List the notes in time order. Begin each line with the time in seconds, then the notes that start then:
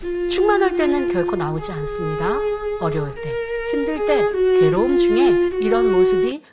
0.03 F4
1.58 G#4
3.16 A#4
3.95 G#4
4.33 F#4
4.75 F4
5.51 F#4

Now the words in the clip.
충만할 때는 결코 나오지 않습니다. 어려울 때, 힘들 때, 괴로움 중에 이런 모습이